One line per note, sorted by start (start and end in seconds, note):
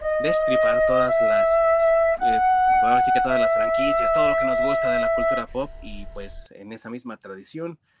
0.00 1.08 D#5
1.08 2.17 E5
2.18 3.27 F#5
3.28 5.46 E5